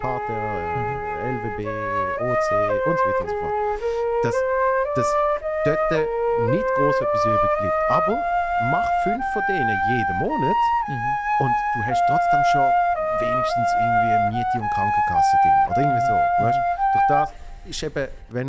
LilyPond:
\new Staff \with { instrumentName = "flute" } { \time 4/4 \tempo 4 = 111 gis'2. cis''4 | dis''4 c''4 gis'4 ais'4 | c''4 d''4 dis''4 ais'4 | c''4 d''4 dis''4 f''4~ |
f''4 g''2 ais''4 | gis''2 f''2 | dis''4 f''4. fis''8 gis''4 | g''4 f''2 g''4 | }